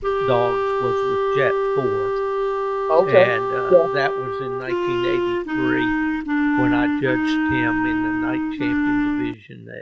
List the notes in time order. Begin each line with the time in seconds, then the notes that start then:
0.02 G4
4.66 F4
5.45 D#4
6.26 D4
7.02 D#4
8.56 D4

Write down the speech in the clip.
Dogs was with Jet 4. Okay. And uh, yeah. that was in 1983 when I judged him in the night champion division